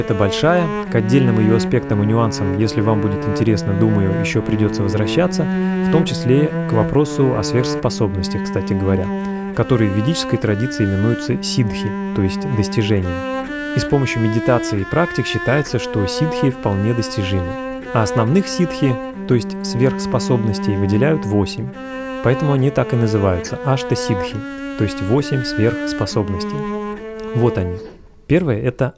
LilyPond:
\new Staff \with { instrumentName = "cello" } { \time 4/4 \tempo 4 = 69 a8 gis8 fis4 cis4 d4 | e4 a,4 fis4 e4 | d4 g2 c'4 | d'4 g2 c'8 d'8 |
e'4 f'4 b4 c'4~ | c'8 b8 c'4 g2~ | g4 c'4 a4 b4 | cis'4 d'4 gis4 a4 | }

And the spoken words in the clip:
эта большая, к отдельным ее аспектам и нюансам, если вам будет интересно, думаю, еще придется возвращаться, в том числе к вопросу о сверхспособностях, кстати говоря, которые в ведической традиции именуются сидхи, то есть достижения. И с помощью медитации и практик считается, что сидхи вполне достижимы. А основных сидхи, то есть сверхспособностей, выделяют 8, поэтому они так и называются– ашта-сидхи, то есть 8 сверхспособностей. Вот они– Первое– это